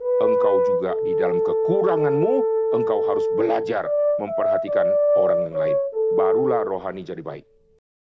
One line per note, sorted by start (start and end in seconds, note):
0.00 0.85 B4
0.86 3.81 A4
3.82 4.24 D5
4.26 4.67 E5
4.67 5.51 D5
5.51 5.92 C#5
5.92 6.77 A4